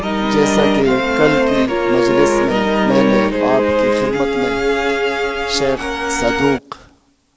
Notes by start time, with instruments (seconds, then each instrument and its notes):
0.00 cello G3, viola D#4, violin A#4 D#5
0.42 viola D4
0.84 cello A3, viola C4, violin C5 F5
1.46 violin D#5
1.66 cello A#3, viola F4, violin A#4 C#5
2.07 cello G#3
2.49 cello G3, viola D#4, violin D#5
2.89 violin C#5
3.30 cello G#3, violin G#4 C5
4.10 viola C#4, cello C#4, violin F5
5.76 cello A#3, violin A#4 F#5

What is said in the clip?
جیسا کہ کل کی مجلس میں میں نے آپ کی خدمت میں شیخ صدوق